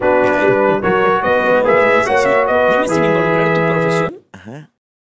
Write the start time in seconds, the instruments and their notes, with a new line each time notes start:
0.00 tuba B3, trombone D4, horn F#4, trumpet B4
0.37 tuba G3, horn B4
0.81 tuba F#3, trombone F#4, horn A#4, trumpet C#5
1.22 tuba B3, horn B4, trumpet D#5
1.63 tuba A#3, trombone G#4, trumpet E5
1.82 tuba G#3
2.05 tuba A#3, trombone F#4, horn C#5, trumpet F#5
2.24 trumpet E5
2.46 tuba B3, horn B4, trumpet D#5
2.86 tuba E3, trombone G#4, trumpet E5